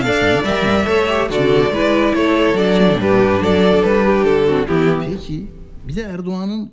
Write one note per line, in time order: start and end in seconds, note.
0.00 0.43 D4
0.00 0.45 A4
0.00 0.86 D5
0.00 0.42 F5
0.43 0.85 G3
0.43 0.84 A#4
0.43 1.28 E5
0.84 1.29 A3
0.84 1.06 A4
0.84 1.28 C#5
1.08 1.29 G4
1.29 1.70 D3
1.29 1.71 F#4
1.29 1.72 A4
1.29 2.14 D5
1.70 2.12 G#3
1.70 2.56 E4
1.70 2.15 B4
2.14 2.53 A3
2.14 3.00 A4
2.14 2.56 C#5
2.53 2.96 F#3
2.53 4.46 D4
2.53 2.99 D5
2.96 3.38 G3
2.96 3.42 G4
2.96 3.43 B4
3.40 3.83 F#3
3.40 4.05 A4
3.40 3.83 D5
3.83 4.24 G3
3.83 4.24 B4
4.05 4.46 G4
4.24 4.66 D3
4.24 4.66 A4
4.46 4.67 C4
4.46 4.67 F#4
4.67 5.12 E3
4.67 5.09 B3
4.67 5.09 E4
4.67 5.09 G4